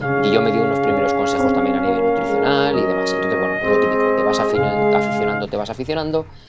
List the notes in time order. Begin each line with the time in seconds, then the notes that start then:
0.00 C#3 C#4 G#4 F5
0.89 C#4
1.37 C4
1.83 A#3 A#4
2.26 G#3
2.72 F#3 D#5
3.61 G#3 C4 G#4
4.54 C#3 G#3 F5